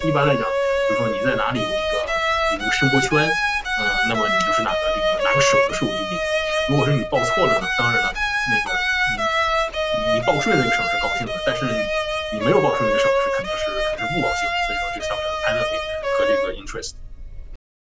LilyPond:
\new Staff \with { instrumentName = "violin" } { \time 4/4 \tempo 4 = 116 cis''2. dis''4 | e''4 fis''4 gis''4 fis''4 | e''4 dis''4 cis''4 dis''4~ | dis''4.~ dis''16 e''4 fis''4 gis''16~ |
gis''8. fis''4 e''4 dis''4 f''16~ | f''4.~ f''16 dis''2~ dis''16 | cis''2 dis''4 f''4~ | f''4 dis''2 cis''4 | }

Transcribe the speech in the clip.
一般来讲，就是说你在哪里有一个有一个生活圈，嗯，那么你就是哪个这个哪个省的税务居民。如果说你报错了呢，当然了。那个，嗯，你你报税那个省是高兴的，但是你你没有报税那个省是肯定是肯定是不高兴。所以说这 subject penalty 和这个 interest。